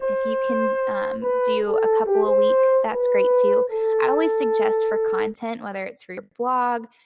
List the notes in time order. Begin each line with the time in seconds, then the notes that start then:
0.00 C5
1.21 B4
1.66 A4
2.06 G4
2.24 C5
2.90 B4
3.69 A4